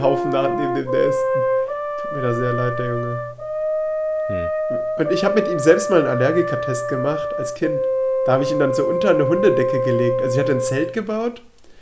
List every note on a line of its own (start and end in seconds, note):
0.00 0.83 F4
0.85 1.67 C5
1.67 3.36 D5
3.38 5.04 D#5
5.04 7.57 D5
7.61 10.99 C5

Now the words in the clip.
Haufen nach neben dem nächsten. Tut mir da sehr leid, der Junge. Hm. Und ich habe mit ihm selbst mal einen Allergikertest gemacht als Kind. Da habe ich ihn dann so unter eine Hundedecke gelegt. Also ich hatte ein Zelt gebaut.